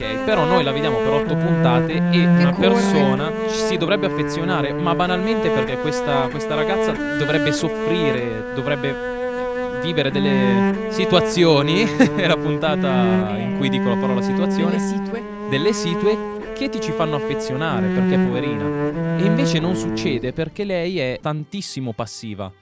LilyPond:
\new Staff \with { instrumentName = "cello" } { \time 4/4 \tempo 4 = 95 c'8 b8 a4 e4 f4 | g4 a4 d2 | a4 b4 a4 d'4 | a4 b2. |
g4 a4 d2 | fis4 g2. | gis2 a2 | fis4 d4 e4 a,4 | }